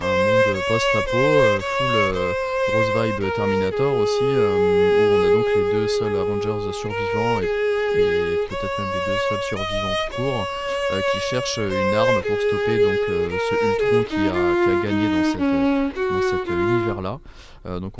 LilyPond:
\new Staff \with { instrumentName = "violin" } { \time 4/4 \tempo 4 = 113 c''4 cis''4 c''4 cis''4 | c''2 ais'4 gis'4~ | gis'1~ | gis'4 ais'4 gis'2 |
cis''2 dis''4 cis''4~ | cis''2 c''4 gis'4~ | gis'4 ais'4 gis'8 dis'8 f'4 | dis'4 cis'4 fis'4 f'4 | }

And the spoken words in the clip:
un monde post-apo, full euh, grosse vibe Terminator aussi, euh, où on a donc les deux seuls Avengers survivants et, et peut-être même les deux seuls survivants tout court, euh, qui cherchent une arme pour stopper donc euh, ce Ultron qui a, qui a gagné dans, cette, dans cet univers-là. Euh, donc